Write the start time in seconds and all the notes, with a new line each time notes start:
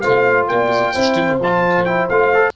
0.00 A3 F4 C5 F5
0.47 A#3 D5 G5
0.93 C4 E4 C5
1.39 F3 F4 A5
1.85 E4 G5
2.09 A3 F4 F5
2.33 A4